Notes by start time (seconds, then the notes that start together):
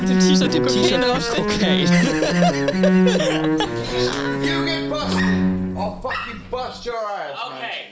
0.00 F#3
0.48 B2
0.91 B3
1.17 A#3
1.36 G#3
1.60 F#3
1.81 F3
2.04 D#3
2.30 F3
2.48 C#3
2.72 F#3
3.18 D#3
3.64 A#2
3.89 B2
4.10 C#3
5.01 F#2